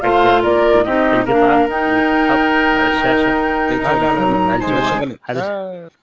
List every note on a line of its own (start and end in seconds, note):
0.00 0.43 A3
0.00 0.85 F4
0.00 0.42 C5
0.00 0.42 F5
0.42 0.85 A#3
0.42 0.84 A#4
0.42 0.83 D5
0.83 1.25 C4
0.83 1.27 D#4
0.83 1.24 G4
0.83 1.25 D#5
1.24 1.67 A#3
1.24 1.68 D4
1.24 4.58 A#4
1.24 1.68 F5
1.67 2.92 D#4
1.67 5.02 D#4
1.67 3.78 G5
2.94 3.77 D#3
3.77 4.18 D#4
3.77 4.60 A#5
4.18 4.59 F#3
4.59 5.02 G#3
4.59 5.01 C5
4.59 5.02 G#5